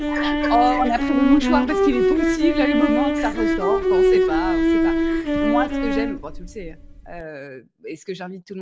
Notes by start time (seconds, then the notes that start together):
0.00 D4
0.97 C#4
1.41 B3
1.68 G4
1.92 F#4
2.16 E4
2.38 D4
3.36 E4
3.60 G4
3.82 F#4
4.29 E4
5.24 D4
5.69 C#4